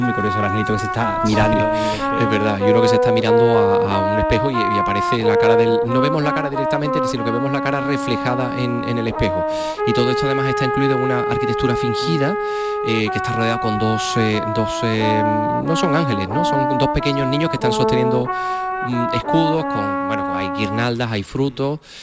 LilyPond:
\new Staff \with { instrumentName = "trombone" } { \time 4/4 \tempo 4 = 92 fis'4. e'8 dis'4 cis'4 | b4 ais4 dis'4 f'4 | ais4 c'8 cis'8 dis'8 c'8 cis'4~ | cis'2 dis'4 gis'4~ |
gis'1 | fis'2 e'4 d'4 | cis'4 d'4 e'4 a4 | fis'4 e'8 d'8 cis'2 | }